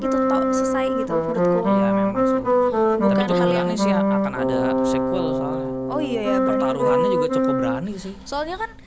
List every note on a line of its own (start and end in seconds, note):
0.00 1.07 C4
1.07 1.34 E3
1.35 1.62 F3
1.63 2.13 G3
2.13 2.40 C4
2.44 2.71 B3
2.71 2.98 A3
2.99 3.26 G3
3.26 3.76 F3
3.76 4.30 G3
4.34 6.23 C3
6.23 6.76 C4
6.76 7.27 B3
7.27 7.81 C4